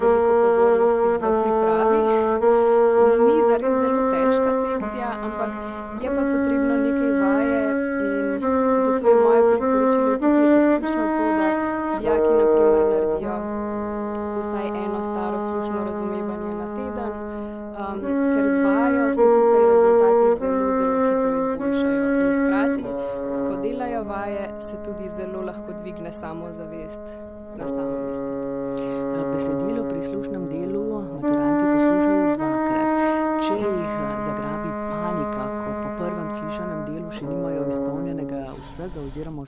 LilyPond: \new Staff \with { instrumentName = "bassoon" } { \time 4/4 \tempo 4 = 50 ais4 a4 ais4 c'4 | gis4 cis'2 c'8 ais8 | c'8 d'8 dis'4 dis4 gis4~ | gis2. cis'4 |
ais4 c'4 cis'4 cis4 | gis2. cis4~ | cis2 d'4 dis'4 | gis2. cis4 | }